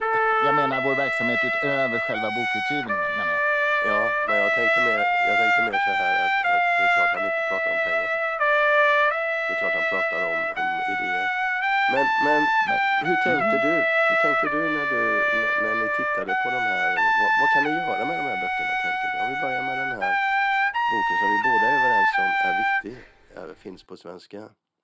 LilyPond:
\new Staff \with { instrumentName = "trumpet" } { \time 4/4 \tempo 4 = 84 a'4 e''2 fis''4 | d''2 e''4 f''4 | g''4 f''4 e''4.~ e''16 d''16~ | d''8. e''2 fis''4~ fis''16~ |
fis''16 g''8 a''4 g''8 fis''8 e''4~ e''16~ | e''16 d''2~ d''8 fis''4 a''16~ | a''8. fis''2.~ fis''16 | g''4 ais''4 a''4 g''4 | }